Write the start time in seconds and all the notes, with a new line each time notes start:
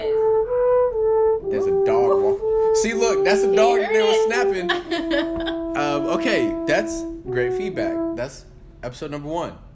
0.00 A4
0.47 B4
0.91 A4
1.43 G4
2.39 A4
2.91 G4
3.86 A4
4.32 G4
4.59 F4
4.85 E4
7.25 F#4
7.73 E4